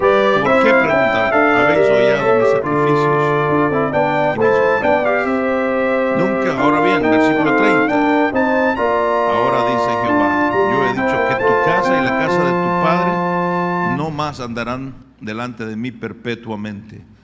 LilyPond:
<<
  \new Staff \with { instrumentName = "trumpet" } { \time 4/4 \tempo 4 = 137 d''4 e''8 f''8 g''4 f''4 | e''2 d''2~ | d''4 g''4 a''4 g''8 f''8 | e''2. f''4 |
g''4 f''4 g''4 a''4 | ais''2. a''4 | ais''4 g''4 a''4 g''4 | a''1 | }
  \new Staff \with { instrumentName = "horn" } { \time 4/4 b'4 c''4 e''4. d''8~ | d''4 cis''4 a'2~ | a'4 d''4 c''4 d''4 | c''2. ais'4~ |
ais'4 a'4 ais'4 c''4 | d''1~ | d''4 c''2.~ | c''1 | }
  \new Staff \with { instrumentName = "trombone" } { \time 4/4 g'4 e'2 a'4 | ais'4 a'8 g'8 f'2~ | f'8 e'8 d'4 e'4 d'8 g'8~ | g'2. f'4 |
dis'8. d'16 c'4 d'4 dis'4 | f'1~ | f'4 e'4 f'4. e'8 | f'1 | }
  \new Staff \with { instrumentName = "tuba" } { \time 4/4 g4 c'4 cis'4 d'4 | g4 a4 d2 | d'8 c'8 b4 a4 b4 | c'2. d'4 |
dis'2 d'4 c'4 | ais2. d'4 | g4 c'8 ais8 a8 ais8 c'4 | f1 | }
>>